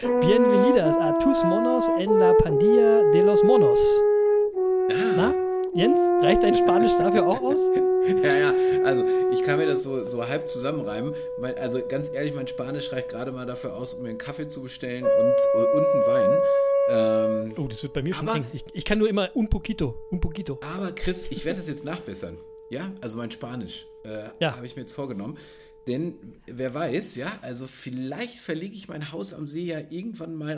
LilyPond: \new Staff \with { instrumentName = "horn" } { \time 4/4 \tempo 4 = 73 b4 e'4. a'8 gis'4~ | gis'4. fis'4. f'4~ | f'4 fis'2. | b'1~ |
b'2~ b'16 cis''4.~ cis''16~ | cis''4~ cis''16 a'2~ a'8.~ | a'1~ | a'1 | }